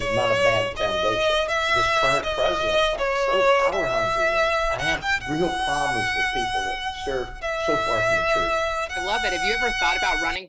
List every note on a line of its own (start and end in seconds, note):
0.00 0.74 C#5
0.76 1.48 D#5
1.48 2.22 E5
2.23 2.97 D#5
2.98 3.72 C#5
3.72 4.78 E5
4.78 4.97 F#5
5.02 5.20 G5
5.20 7.41 F#5
7.41 8.89 E5
8.89 10.36 F#5